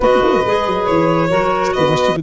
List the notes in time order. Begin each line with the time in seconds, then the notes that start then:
0.00 B3 F#4 B4 D#5
0.22 A#3
0.45 G#3 G#4
0.66 F#3
0.86 E3 C#5
1.28 F#3 F#4 A#4
1.73 B3 B4 D#5